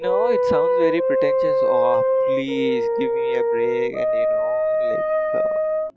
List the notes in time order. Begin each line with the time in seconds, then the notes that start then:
0.00 B4
0.96 C5
2.47 A#4
3.93 D#5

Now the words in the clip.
know it sounds very pretentious oh please give me a break and you know like uh,